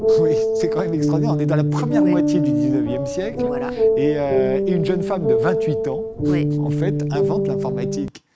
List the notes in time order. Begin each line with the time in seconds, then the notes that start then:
0.00 A3
0.94 D3
1.89 D4
2.85 C#4
3.37 B3
3.75 A3
4.29 G3
5.22 A3
6.18 D3
7.13 G3